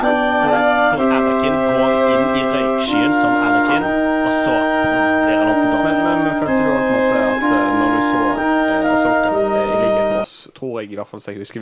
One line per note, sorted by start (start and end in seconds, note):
0.00 0.95 B3
0.00 0.96 D4
0.00 0.96 D5
0.00 0.49 G5
0.51 0.97 F5
0.96 2.87 C4
0.96 2.85 G4
0.96 2.86 C5
0.96 2.88 E5
2.85 3.83 D4
2.85 3.80 F4
2.85 6.45 A#4
2.85 3.80 F5
3.80 7.37 D#4
3.80 5.49 D#4
3.80 6.42 G5
5.49 6.44 D4
6.45 7.39 C4
6.45 7.40 C5
6.45 8.36 G#5
7.39 8.34 D4
7.39 8.36 F4
7.39 10.24 A#4
8.36 9.30 D#4
8.36 10.24 D#4
8.36 8.82 G5
8.82 9.30 F5
9.30 10.24 G3
9.30 10.24 D#5